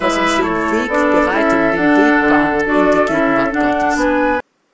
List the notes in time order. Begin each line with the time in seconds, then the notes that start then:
0.00 G#3 E4 B4 E5
0.39 A3 A4 C#5
0.88 B3 D4 D5
1.29 C#4 E4 E5
1.76 D4 F#5
2.20 D3
2.65 D4 F#4 D5
3.07 C#4 E4 E5
3.50 D4 F#5
3.96 B3 B4 G#5